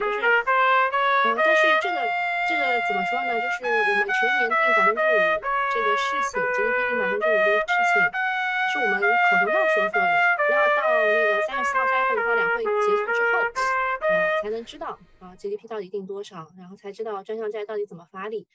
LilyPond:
\new Staff \with { instrumentName = "trumpet" } { \time 4/4 \tempo 4 = 133 gis'8 ais'8 c''4 cis''4 dis''4 | f''1 | gis''4 fis''4 e''4 dis''4 | cis''2 b'2 |
dis''4 f''4 fis''2 | f''4 dis''4 f''4 d''4 | dis''4. cis''8 c''4 ais'4 | gis'4 ais'4 c''4 dis''4 | }